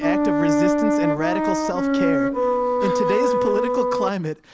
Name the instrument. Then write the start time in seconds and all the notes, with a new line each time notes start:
bassoon
0.00 D4
1.18 D#4
1.73 C#4
2.33 B3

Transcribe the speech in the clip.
act of resistance and radical self care. In today's political climate,